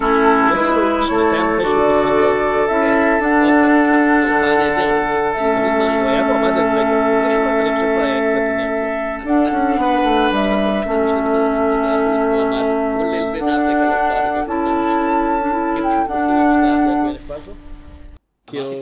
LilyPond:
<<
  \new Staff \with { instrumentName = "flute" } { \time 4/4 \tempo 4 = 112 a'4 b'4 cis''4 d''4~ | d''4 e''4 fis''2~ | fis''2 e''2~ | e''1~ |
e''4~ e''16 fis''2 e''8.~ | e''1~ | e''4 fis''2 a''4~ | a''4. g''8 fis''2 | }
  \new Staff \with { instrumentName = "oboe" } { \time 4/4 e'2 a'2~ | a'1~ | a'1~ | a'1~ |
a'2~ a'16 b'4.~ b'16~ | b'16 a'2.~ a'8.~ | a'1~ | a'1 | }
  \new Staff \with { instrumentName = "clarinet" } { \time 4/4 cis'4 e'2 fis'4~ | fis'4 e'4 d'2~ | d'2 cis'2~ | cis'1~ |
cis'4~ cis'16 d'2~ d'8.~ | d'16 cis'2.~ cis'8.~ | cis'4 d'2 e'4~ | e'8. d'16 e'4 d'2 | }
  \new Staff \with { instrumentName = "bassoon" } { \time 4/4 a4 gis4 a4 d4~ | d4 cis'4 d'2 | d2 a2~ | a1~ |
a4~ a16 d'8 cis'8 b8 a8 g8.~ | g16 a2.~ a8.~ | a4 d'2 cis'4~ | cis'2 d'2 | }
>>